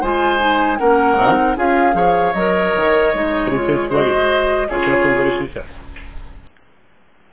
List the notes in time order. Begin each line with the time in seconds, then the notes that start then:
0.00 G#3 F4 C5 G#5
0.38 D#4
0.78 A#3 C#4 A#4 F#5
1.17 C4 D#4
1.56 C#4 F4 G#4 F5
1.93 F3 G#4 C#5
2.33 F#3 A#4 D#5
2.75 D#3
3.13 G#3 D#4
3.51 F4 C#5
3.89 F#4 C5 D#5
4.69 C#3 F4 G#4 C#5